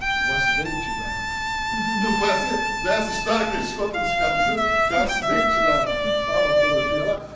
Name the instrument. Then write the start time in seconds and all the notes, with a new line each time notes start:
violin
0.00 G5
0.64 A5
3.93 F5
4.57 E5
4.89 F5
5.08 G5
5.21 E5
5.86 D5